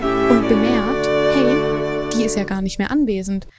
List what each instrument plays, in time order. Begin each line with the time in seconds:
0.00 cello A2, viola C#4, violin G4 E5
0.41 violin F#4 D5
0.83 cello D3, viola A3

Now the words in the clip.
und bemerkt, hey, die ist ja gar nicht mehr anwesend.